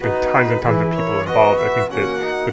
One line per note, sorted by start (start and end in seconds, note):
0.00 0.64 B3
0.00 0.64 D#4
0.00 0.62 F#4
0.00 0.93 B4
0.63 1.28 E3
0.63 1.26 E4
0.63 0.95 G#4
0.94 1.26 A#4
0.94 1.26 C#5
1.26 1.91 B3
1.26 1.89 F#4
1.26 1.89 B4
1.26 1.57 D#5
1.57 1.88 E5
1.89 2.52 A#3
1.89 2.21 C#4
1.89 2.52 F#4
1.89 2.52 F#5
2.22 2.52 D#4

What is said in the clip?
been tons and tons of people involved. I think that the